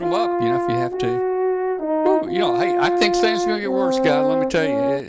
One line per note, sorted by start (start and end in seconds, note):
0.01 0.91 F4
0.91 1.79 F#4
1.79 2.25 D#4
2.25 3.62 F4
3.63 4.54 C4
4.55 5.00 C#4